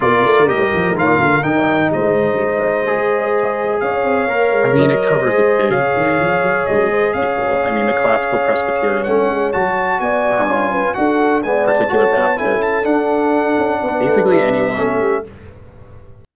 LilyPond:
<<
  \new Staff \with { instrumentName = "trumpet" } { \time 4/4 \tempo 4 = 126 d''4 dis''4 f''4 g''4 | dis''1 | f''2 dis''2 | f''2 dis''4 f''4~ |
f''2. fis''4 | a''4 gis''2 fis''4 | gis''8 a''4. gis''8 a''8 fis''4~ | fis''2 e''2 | }
  \new Staff \with { instrumentName = "horn" } { \time 4/4 ais'1 | c''1 | cis''2. c''4 | cis''2~ cis''8 c''8 cis''4~ |
cis''1~ | cis''4 d''4 cis''8 b'8 a'4 | d''4 cis''4 a'2~ | a'4 b'2 a'8 g'8 | }
  \new Staff \with { instrumentName = "trombone" } { \time 4/4 f'4 g'4 f'4 dis'4~ | dis'2 gis'2~ | gis'4 ais'2 gis'4~ | gis'1~ |
gis'2. cis'4 | fis'2 f'4 fis'4 | b4 fis'4 e'4 d'4~ | d'2. cis'4 | }
  \new Staff \with { instrumentName = "tuba" } { \time 4/4 ais8 a8 g8 f8 dis8 d8 dis4 | gis1 | cis'8 c'8 ais8 gis8 fis4 gis4 | cis8 dis8 f8 fis8 gis4 cis'4~ |
cis'2. a8 gis8 | fis4 b4 cis'4 d'4 | gis4 a8 b8 cis'4 d'4~ | d'8 cis'8 b8 a8 g4 a4 | }
>>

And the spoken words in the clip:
when you say reformed, um, who are you exactly uh, talking about? I mean, it covers a big group of people. I mean, the classical Presbyterians, um, particular Baptists, uh, basically anyone